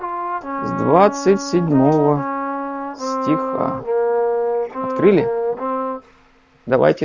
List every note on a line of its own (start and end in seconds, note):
0.00 0.42 F4
0.42 1.70 C#4
1.71 2.14 D#4
2.14 2.97 C#4
2.97 3.83 C4
3.83 4.69 A#3
4.73 5.14 C4
5.14 5.57 A#3
5.58 6.01 C4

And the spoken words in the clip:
с 27 стиха. Открыли? Давайте